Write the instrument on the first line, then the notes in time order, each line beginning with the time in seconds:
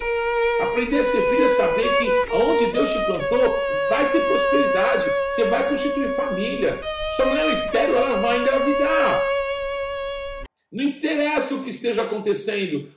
violin
0.00 A#4
0.91 B4
1.82 C#5
2.04 B4
2.28 A#4
2.73 D#5
3.19 C#5
6.82 D#5
7.71 C#5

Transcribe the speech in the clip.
Aprender a ser filho é saber que aonde Deus te plantou vai ter prosperidade. Você vai constituir família. Sua mulher estéreo, ela vai engravidar. Não interessa o que esteja acontecendo.